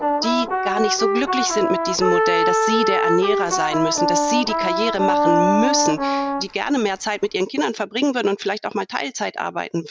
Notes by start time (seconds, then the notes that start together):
0.00 D4
0.22 E4
0.50 F#4
0.98 G4
1.26 F#4
1.49 E4
2.00 A4
3.22 G4
3.50 F#4
3.71 E4
3.96 D4
4.47 E4
4.97 D4
5.95 C#4